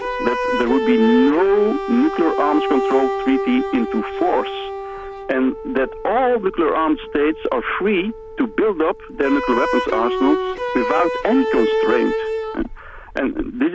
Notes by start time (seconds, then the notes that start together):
0.00 B4
0.67 A4
1.35 G4
5.30 A4
9.22 B4
9.90 F#4
10.57 B4
11.25 A4